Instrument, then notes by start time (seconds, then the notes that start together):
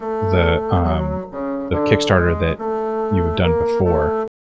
bassoon
0.00 A3
0.82 F#3
1.31 C#3
1.71 D3
2.13 G#3
2.58 A3
3.42 A#3
3.83 A3